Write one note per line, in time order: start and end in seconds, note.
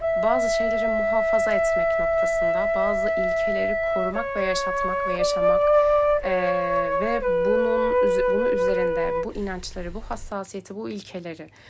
0.00 4.13 E5
4.13 5.17 C#5
5.17 6.21 D5
6.21 7.21 C#5
7.21 9.28 B4